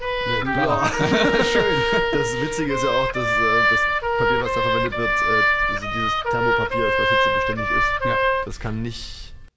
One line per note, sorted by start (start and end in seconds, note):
0.00 0.44 B4
0.45 0.67 G4
0.68 0.90 D#4
0.92 2.68 A#4
2.68 3.13 C5
3.14 4.02 D5
4.02 4.44 A#4
4.44 4.88 C5
4.91 5.80 D5
5.81 6.24 D#5
6.24 6.69 A#4
6.70 7.56 C5
7.56 8.00 D5
8.00 8.45 C5